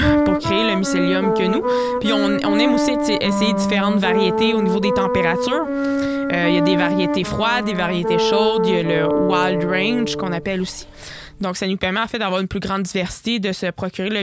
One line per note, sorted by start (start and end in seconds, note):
0.00 0.40 D4
0.42 0.81 E4
0.81 1.20 C#4
1.20 1.60 A3
1.60 2.00 B3
2.03 2.42 C#4
2.42 3.22 D4
3.22 4.01 G3
4.01 4.80 A3
4.80 5.60 B3
5.61 6.40 C#4
6.40 7.20 D4
7.21 8.01 G#3
8.01 8.81 A3
8.81 10.41 D3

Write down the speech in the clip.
pour créer le mycélium que nous. Puis on, aime aussi essayer différentes variétés au niveau des températures. Euh, il y a des variétés froides, des variétés chaudes. Il y a le wild range qu'on appelle aussi. Donc ça nous permet en fait d'avoir une plus grande diversité, de se procurer le